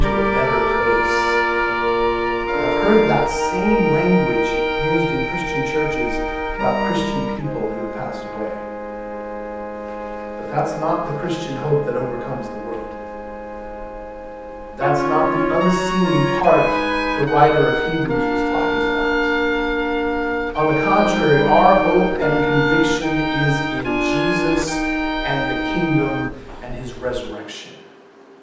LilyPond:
<<
  \new Staff \with { instrumentName = "oboe" } { \time 4/4 \tempo 4 = 73 d''2. f''4 | g''1 | ais''4 gis''2.~ | gis''1~ |
gis''2. ais''4 | gis''4 fis''4 f''2~ | f''4 g''2 f''4 | g''4 gis''4 g''2 | }
  \new Staff \with { instrumentName = "flute" } { \time 4/4 ais'1~ | ais'1~ | ais'4 c''2.~ | c''1~ |
c''2 cis''2 | b'4 ais'2.~ | ais'1~ | ais'1 | }
  \new Staff \with { instrumentName = "clarinet" } { \time 4/4 g'4 f'2. | dis'1~ | dis'1~ | dis'1~ |
dis'2 f'4 fis'8 f'8 | dis'2 d'2~ | d'4 dis'2 d'4 | dis'4 f'4 dis'2 | }
  \new Staff \with { instrumentName = "bassoon" } { \time 4/4 g8 a8 ais4 ais,4 d4 | dis2. dis'4 | g4 gis2.~ | gis1~ |
gis2 cis'4 fis4 | gis4 dis4 ais2~ | ais4 dis8 f8 g8 dis8 ais4 | dis'4 d'4 dis'2 | }
>>